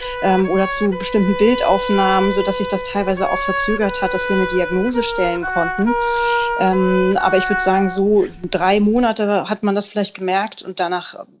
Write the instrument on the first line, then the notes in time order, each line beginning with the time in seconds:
oboe
0.00 B4
0.43 C#5
0.90 B4
3.15 C#5
3.80 B4
4.94 A#4
5.41 F#4
5.85 A#4
6.71 B4
7.15 F#4